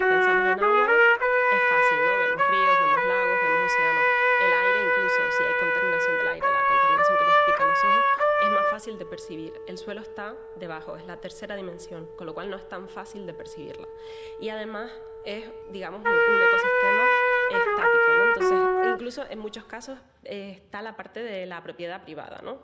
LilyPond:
\new Staff \with { instrumentName = "trumpet" } { \time 4/4 \tempo 4 = 101 fis'4 gis'8 ais'8 b'2 | cis''4 b'2.~ | b'2~ b'8. cis''4 d''16~ | d''8. cis''4 d''4 a'4~ a'16~ |
a'1~ | a'1~ | a'2. ais'4 | b'4. ais'16 gis'16 ais'4 fis'4 | }